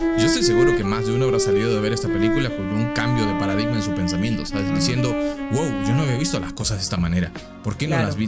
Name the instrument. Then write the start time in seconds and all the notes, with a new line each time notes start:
viola
0.00 E4
0.39 F4
0.82 G4
2.05 E4
2.47 D4
4.50 C#4
4.96 D4
5.35 C#4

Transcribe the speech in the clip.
yo estoy seguro que más de uno habrá salido de ver esta película con un cambio de paradigma en su pensamiento, ¿sabes? Diciendo, wow, yo no había visto las cosas de esta manera, ¿por qué no las vi